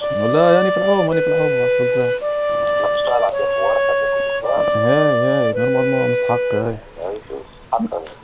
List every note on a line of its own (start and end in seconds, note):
0.00 1.09 D5
1.09 2.20 B4
2.21 3.31 D5
3.31 4.42 C#5
4.42 5.53 D5
5.53 6.64 B4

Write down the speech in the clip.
والله يعني في الحوم ماني في الحوم بعد كل تشتغل على تاخذ ورقة تاخذ هاي هاي نورمالمون مستحق هاي. حتى